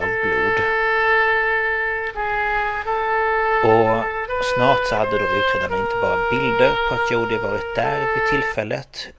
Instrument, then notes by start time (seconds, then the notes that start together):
oboe
0.00 A4
2.14 G#4
2.85 A4
4.28 B4
5.02 C5
5.69 A#4
7.82 A4